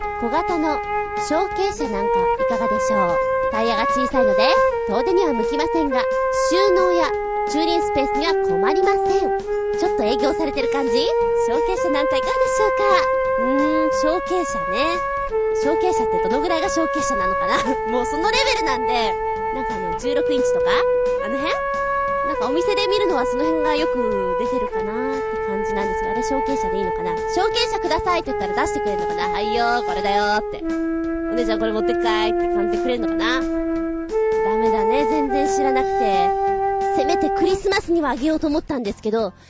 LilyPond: \new Staff \with { instrumentName = "flute" } { \time 4/4 \tempo 4 = 51 gis'4. ais'8 c''4 cis''8 c''8 | ais'4 c''4 gis'4 g'4 | gis'4 ais'4 c''2 | cis''4 a'4 cis''4 a'4~ |
a'4 b'4 cis''4 b'4~ | b'4 a'2. | gis'2 e'4 f'4 | e'4 a'4 g'2 | }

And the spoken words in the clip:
小型の小径車なんかいかがでしょう。タイヤが小さいので、遠出には向きませんが、収納や駐輪スペースには困りません。ちょっと営業されてる感じ？小径車なんかいかがでしょうか？うーん、小径車ね。小径車ってどのぐらいが小径車なのかな？もうそのレベルなんで、なんかあの、16インチとか？あの辺？なんかお店で見るのはその辺がよく出てるかなーって感じなんですが、あれ証券車でいいのかな？証券車くださいって言ったら出してくれるのかな？はいよー、これだよーって。お姉ちゃんこれ持ってっかいって感じでくれるのかな？ダメだね、全然知らなくて。せめてクリスマスにはあげようと思ったんですけど、